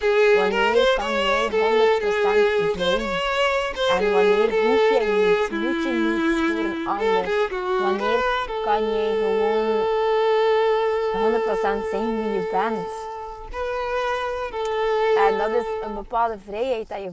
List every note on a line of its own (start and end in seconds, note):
0.01 0.51 G#4
0.51 0.74 A#4
0.74 0.99 C5
1.00 1.50 C#5
1.51 2.00 A4
2.00 2.75 G#4
2.78 2.98 C5
2.98 3.73 C#5
3.75 3.99 C5
3.99 4.49 G#4
4.50 5.00 A4
5.00 5.50 G#4
5.50 6.98 E4
6.98 7.23 A4
7.25 7.50 G#4
7.50 7.99 F#4
7.99 8.47 B4
8.47 13.47 A4
13.52 14.51 B4
14.51 16.01 A4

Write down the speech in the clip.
Wanneer kan jij 100% zijn? En wanneer hoef jij niets, moet je niets voor een ander? Wanneer kan jij gewoon 100% zijn wie je bent? En dat is een bepaalde vrijheid dat je